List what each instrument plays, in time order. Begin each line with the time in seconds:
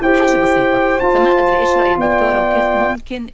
0.00 tuba E4, trombone G4, horn C5, trumpet G5
0.99 tuba F4, trombone F4, trumpet A5
1.96 tuba B3, horn D5, trumpet G5